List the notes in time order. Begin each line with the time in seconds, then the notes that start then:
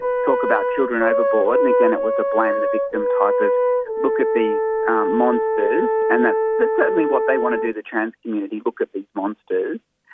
0.00 B4
0.97 C#5
1.44 B4
1.93 C#5
2.92 B4
3.86 A4